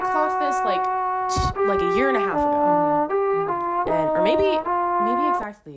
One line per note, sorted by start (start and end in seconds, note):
0.00 1.54 F#4
1.55 2.32 G4
2.32 3.09 D4
3.09 3.47 G4
3.48 3.86 F4
3.88 4.64 D#4
4.64 5.41 F4